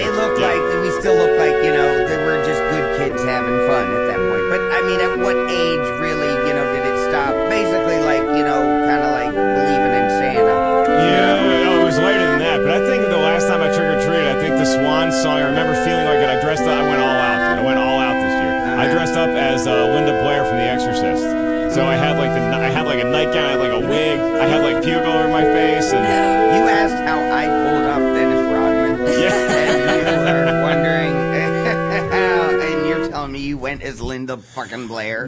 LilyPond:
<<
  \new Staff \with { instrumentName = "flute" } { \time 4/4 \tempo 4 = 58 cis''4 fis''4 e''4 d''4 | cis''4 d''2 e''4 | fis''4 g''4 f''4 e''4 | d''2 e''4 fis''4 |
g''2. fis''4~ | fis''8 e''4. dis''4 e''4 | fis''4 g''4 fis''4 e''4 | dis''4 e''4 cis''2 | }
  \new Staff \with { instrumentName = "clarinet" } { \time 4/4 gis'4 cis''2 b'4 | ais'4 b'2 a'4~ | a'4 b'4 a'4 g'8 a'8 | b'2 c''2 |
d''4 c''4 b'4 c''4 | b'2.~ b'8 ais'8 | b'2~ b'8 a'8 g'8 a'8 | b'2. ais'4 | }
  \new Staff \with { instrumentName = "cello" } { \time 4/4 f'4 fis'4 g'4 fis'4~ | fis'2 g'4 e'4 | d'2 c'8 d'8 e'8 f'8 | g'2. a'4 |
g'8 f'8 e'2. | dis'4 g'4 fis'4 e'4 | dis'4 e'4 dis'4 e'4 | fis'4 g'2 fis'8 e'8 | }
  \new Staff \with { instrumentName = "tuba" } { \time 4/4 b4 a4 ais4 b4 | fis4 b2 cis'4 | d'4 g4 a8 b8 c'4 | g2 c'4 b8 a8 |
b4 c'4 b4 a4 | b4 e4 b4 cis'4 | b8 a8 g8 a8 b4 c'4 | b4 e2 fis4 | }
>>